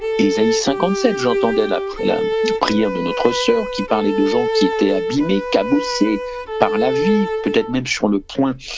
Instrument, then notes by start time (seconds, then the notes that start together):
violin
0.00 A4
0.64 G4
1.96 A4
2.61 B4
3.87 A4
5.18 B4
6.46 A4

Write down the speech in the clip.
Ésaïe 57, j'entendais la, la, prière de notre sœur qui parlait de gens qui étaient abîmés, cabossés par la vie, peut-être même sur le point